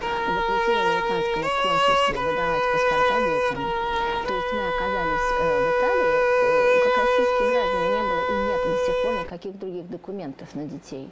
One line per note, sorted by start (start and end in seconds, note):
0.01 1.42 A#4
1.42 2.13 C#5
2.15 3.55 B4
3.55 4.25 A#4
4.25 9.25 B4